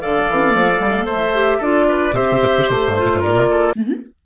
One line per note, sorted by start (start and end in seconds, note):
0.00 0.29 D3
0.00 1.33 A4
0.00 1.05 D5
0.00 1.07 F5
0.29 0.53 E3
0.53 0.80 F3
0.80 1.05 G3
1.05 1.58 A3
1.05 1.58 C5
1.05 1.62 E5
1.33 1.60 G4
1.58 2.14 D4
1.58 2.12 F4
1.58 1.85 A4
1.58 2.14 D5
1.88 2.15 B4
2.12 2.67 C4
2.12 2.93 G4
2.12 3.19 C5
2.12 2.67 E5
2.67 3.23 A3
2.67 3.21 C5
2.97 3.73 F4
3.19 3.73 A#3
3.19 3.46 A#4
3.19 3.73 D5
3.50 3.73 A4